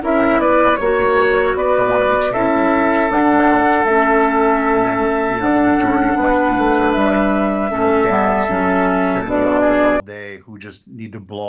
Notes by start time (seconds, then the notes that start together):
0.00 C#4 E4 A#4 E5
0.38 B3 B4 D5
0.75 A#3 C#5
0.82 F#4
1.54 B3 B4 D5
2.33 C#4 E4 A4 E5
3.10 D4 F#5
3.84 A3 C#4 E5
5.39 D4 F#5
5.78 C#4
6.15 B3 B4
6.57 A3
6.91 G3 E5
7.69 A3 C#4 A4
8.07 G3 B3
8.47 F#3 C#4
9.25 B2 D4 D5
9.60 G#4